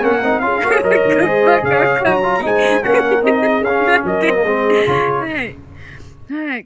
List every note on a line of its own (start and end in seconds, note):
0.00 0.22 A#3
0.00 0.20 C#4
0.00 0.42 A#4
0.00 0.39 F#5
0.22 0.41 C4
0.22 0.41 D#4
0.39 0.61 C#4
0.39 0.61 F4
0.39 0.64 G#4
0.39 0.80 F5
0.62 0.82 A#3
0.62 0.71 F#4
0.62 1.24 C#5
0.71 0.81 G#4
0.82 1.02 F#3
0.82 1.22 A#4
0.82 1.64 D#5
1.04 1.21 D#3
1.21 1.61 G#3
1.21 1.99 G#4
1.21 1.63 C5
1.62 2.02 C#3
1.62 2.44 C#5
1.62 2.04 F5
1.99 2.44 F#3
1.99 2.19 F#4
1.99 2.45 A#5
2.22 2.41 F4
2.41 2.84 G#3
2.41 2.81 D#4
2.41 2.84 C5
2.41 2.83 G#5
2.82 3.22 A#3
2.82 3.22 C#4
2.82 3.43 A#4
2.82 3.23 F#5
3.22 3.60 C4
3.22 3.62 D#4
3.22 3.64 D#5
3.43 4.04 G#4
3.60 4.01 C#4
3.60 4.04 F5
3.68 4.26 C#4
4.04 4.43 F#3
4.04 4.45 A#4
4.04 4.87 D#5
4.26 4.35 C4
4.35 4.45 A#3
4.43 4.83 G#3
4.43 4.86 C4
4.43 5.26 G#4
4.86 5.27 C#3
4.86 5.26 F4
4.86 5.29 C#5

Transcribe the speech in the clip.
うん。バカ歓喜。だって。はい。はい。